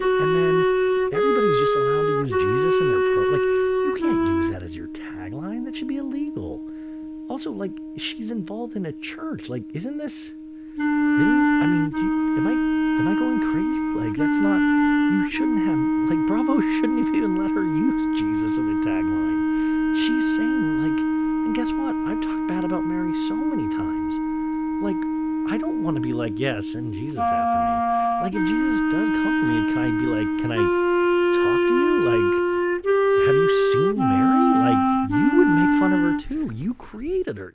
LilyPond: \new Staff \with { instrumentName = "clarinet" } { \time 4/4 \tempo 4 = 53 fis'4 gis'4 fis'4. e'8 | dis'1~ | dis'4. d'4 dis'4.~ | dis'8 d'4 dis'2~ dis'8~ |
dis'1~ | dis'1 | ais4 dis'2 f'4~ | f'4 g'4 c'4 d'4 | }